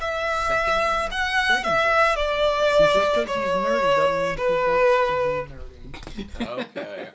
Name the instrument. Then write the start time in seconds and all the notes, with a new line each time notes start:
violin
0.00 E5
1.11 F#5
1.64 E5
2.15 D5
3.27 C#5
4.37 B4